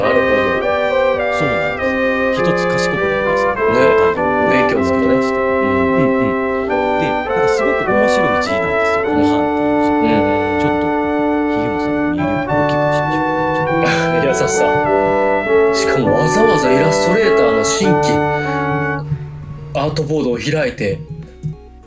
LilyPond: <<
  \new Staff \with { instrumentName = "trumpet" } { \time 4/4 \tempo 4 = 101 dis''4 g''4 f''4 dis''4 | d''2 c''4 d''4 | e''2.~ e''16 g''8.~ | g''16 fis''8 e''8 d''4 e''4 fis''8.~ |
fis''1~ | fis''8 g''8 a''2 g''4 | fis''4 e''2 d''4 | e''2 fis''2 | }
  \new Staff \with { instrumentName = "horn" } { \time 4/4 c''4 d''8 c''8 d''4 c''4~ | c''4 b'4 a'4 g'4~ | g'1~ | g'16 c''4 b'4 a'4.~ a'16~ |
a'1~ | a'8 cis''8 d''4 b'2 | a'4 b'4 a'8 g'8 fis'4 | b'4 a'2. | }
  \new Staff \with { instrumentName = "trombone" } { \time 4/4 g'1 | gis'4 g'8 f'8 e'4 d'4 | c'2.~ c'16 d'8.~ | d'16 a'8 g'8 fis'4 e'4 d'8.~ |
d'1~ | d'8 e'8 fis'2~ fis'8 e'8~ | e'8 d'4. cis'4 d'4~ | d'4 cis'4 d'4 cis'4 | }
  \new Staff \with { instrumentName = "tuba" } { \time 4/4 c'4 b2 c'4 | f4 g4 a4 b4 | c'2.~ c'16 b8.~ | b16 a4 b4 cis'4 d'8.~ |
d'1~ | d'4 d4 dis4 e4 | fis4 g4 a4 b8 a8 | g4 a4 d2 | }
>>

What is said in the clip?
なるほどそうなんです。一つ賢くなりましたわ。ね概要をね勉強になっまして。うんうんうん。で、なんかすごく面白い字なんですよ。この「藩」っていう字がうんね、うんちょっとひげもさんにも見えるように大きくしましょうかね。ちょっと。優しさしかもわざわざイラストレーターの新規アートボードを開いて